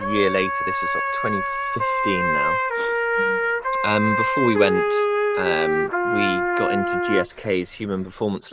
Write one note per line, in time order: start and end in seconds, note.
0.00 1.79 C#5
1.79 2.70 C5
2.70 3.61 A#4
3.64 4.55 C5
4.55 5.43 G#4
5.43 5.89 G4
5.92 7.28 F4